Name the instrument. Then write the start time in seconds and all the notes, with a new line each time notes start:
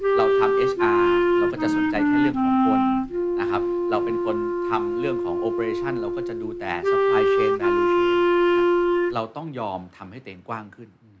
clarinet
0.00 G4
0.76 F4
1.55 D#4
1.93 D4
2.31 C4
3.06 F4
6.82 G4
7.60 F4